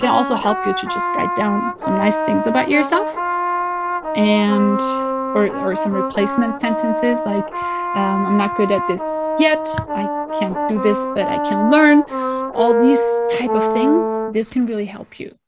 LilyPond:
\new Staff \with { instrumentName = "trombone" } { \time 4/4 \tempo 4 = 134 cis'4 fis'4 f'2 | dis'2 cis'8 dis'8 f'4~ | f'4 dis'4 c'2~ | c'16 cis'8 dis'8 c'8 cis'4 dis'4~ dis'16~ |
dis'8. f'2.~ f'16 | dis'2 d'4 dis'8 d'8 | c'4 d'2 c'4 | ais2 a2 | }